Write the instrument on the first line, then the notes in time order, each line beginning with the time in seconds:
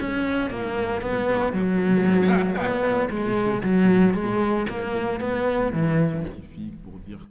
cello
0.00 C#4
0.50 A#3
1.01 B3
1.52 F#3
2.56 B3
3.09 G#3
3.63 F#3
4.14 G#3
4.68 A#3
5.20 B3
5.72 E3